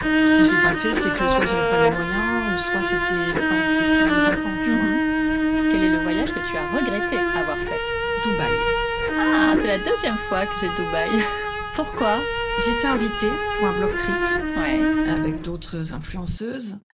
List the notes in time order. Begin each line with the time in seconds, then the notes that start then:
0.02 D#4
0.48 F4
0.73 D#4
0.99 D4
1.18 C4
1.44 A#3
1.92 F4
3.38 D#4
4.09 D4
4.34 D#4
6.27 F4
7.66 A#4
9.08 D#4
9.60 G#4
11.99 A#4
12.95 G#4
13.92 F4
14.40 D#4